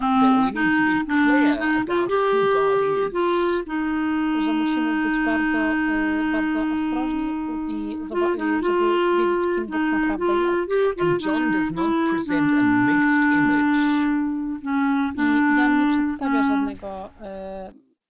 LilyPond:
\new Staff \with { instrumentName = "clarinet" } { \time 4/4 \tempo 4 = 115 c'4 dis'4 d'4 dis'8 f'8 | g'2 f'4 dis'4~ | dis'1~ | dis'2.~ dis'8 f'8 |
dis'8 f'2 dis'4 f'8~ | f'8 g'8 f'8 dis'4 e'4 d'8~ | d'1 | cis'4 d'2 cis'4 | }